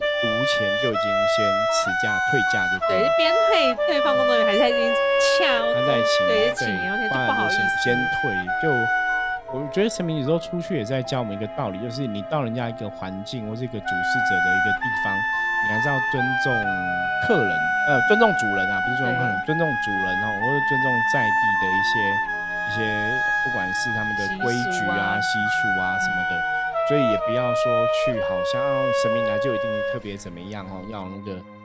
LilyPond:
\new Staff \with { instrumentName = "clarinet" } { \time 4/4 \tempo 4 = 64 d''4 e''4 fis''4 e''4 | d''4 cis''4 d''4 g''4~ | g''4 fis''4 e''2~ | e''2~ e''8. fis''4 a''16~ |
a''4~ a''16 g''8 fis''2~ fis''16~ | fis''8. gis''4 a''2 gis''16~ | gis''2 fis''2~ | fis''8 e''8 dis''4 cis''2 | }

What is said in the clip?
炉前就已经先辞假退假就对，边退对方工作人员还是在已敲，他在请对请，然后就不好意思先退。就我觉得神明有时候出去也在教我们一个道理，就是你到人家一个环境或是一个主事者的一个地方，你还是要尊重客人，呃，尊重主人啊，不是尊重客人，尊重主人哦，或者尊重在地的一些一些，不管是他们的规矩啊、习俗啊什么的。所以也不要说去，好像神明来就一定特别怎么样哦，要那个